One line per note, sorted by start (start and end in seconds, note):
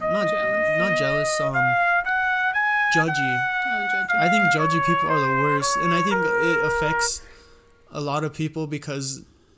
0.00 1.53 D#5
1.53 2.04 F5
2.04 2.53 F#5
2.53 3.04 G#5
3.06 4.08 F#5
4.08 4.58 F5
4.58 5.09 C#5
5.09 5.60 C5
5.60 6.10 C#5
6.10 7.12 A#4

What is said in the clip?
Not jealous. Not jealous. Um, judgy. Oh, judging. I think judgy people are the worst, and I think it affects a lot of people because,